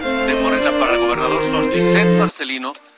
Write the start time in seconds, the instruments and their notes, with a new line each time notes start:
0.00 cello A3, viola C4, violin C5 F5
0.30 violin D#5
0.57 cello A#3, viola D4, violin D5
0.85 viola F4, violin A#4
1.14 cello D#3, viola G4, violin C5
1.44 viola C4
1.71 cello F3, viola F4, violin A4
2.03 viola D#4